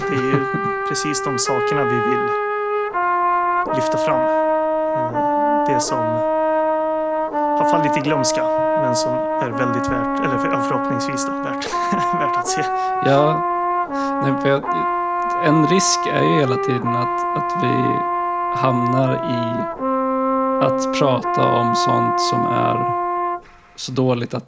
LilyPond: \new Staff \with { instrumentName = "trombone" } { \time 4/4 \tempo 4 = 82 g'2 gis'2 | f'4 dis'2 d'4 | dis'2 d'4 dis'4~ | dis'4 cis'2. |
f'4 fis'4 f'4 cis'4 | f'2~ f'8 g'8 f'4~ | f'2 e'4 c'4~ | c'4 f'2. | }